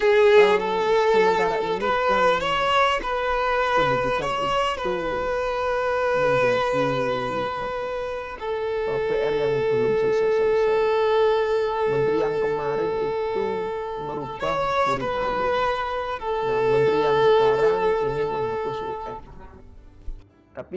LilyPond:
\new Staff \with { instrumentName = "violin" } { \time 4/4 \tempo 4 = 100 gis'4 a'2 b'4 | cis''4 b'2 cis''4 | b'1~ | b'2 a'2~ |
a'1~ | a'1 | cis''4 b'2 a'4~ | a'1 | }